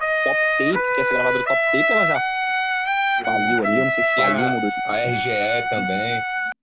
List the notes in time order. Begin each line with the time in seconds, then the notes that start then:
0.00 D#5
0.74 B4
1.45 E5
2.15 F#5
2.86 G5
3.24 F#5
3.63 E5
4.37 F#5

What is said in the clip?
Top Tape, que essa gravadora Top Tape, ela já faliu ali, eu não sei se faliu, mudou de a RGE também,